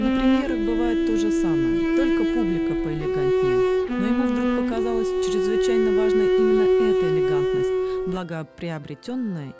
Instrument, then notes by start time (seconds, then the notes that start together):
viola
0.00 C4
0.46 E4
3.00 F#4
3.88 B3
4.72 F#4